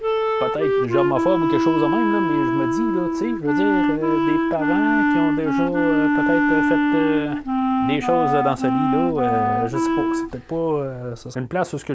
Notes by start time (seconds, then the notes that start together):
0.00 A4
0.58 G4
0.88 F4
1.12 E4
3.42 D4
3.98 E4
4.57 D4
5.41 C#4
5.70 D4
7.42 C4
7.98 B3
8.56 C4
9.12 B3
9.70 E4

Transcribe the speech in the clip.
Peut-être germophobe ou quelque chose de même, là, mais je me dis, là, tu sais, je veux dire, des parents qui ont déjà peut-être fait des choses dans ce lit-là, je sais pas, c'est peut-être pas une place où que